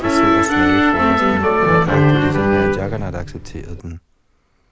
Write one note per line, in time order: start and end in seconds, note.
0.00 0.47 C#4
0.00 0.48 E4
0.00 1.89 A4
0.00 0.48 E5
0.48 0.96 D4
0.48 0.93 F#5
0.93 1.18 A3
0.93 1.16 C4
0.93 1.39 E5
1.16 1.40 G3
1.16 1.39 B3
1.40 1.63 F#3
1.40 1.86 A3
1.40 1.87 D5
1.64 1.88 E3
1.86 2.33 D3
1.86 2.79 D4
1.86 2.14 G4
1.86 2.33 C5
2.15 2.33 F#4
2.33 2.79 G3
2.33 2.80 G4
2.33 2.80 B4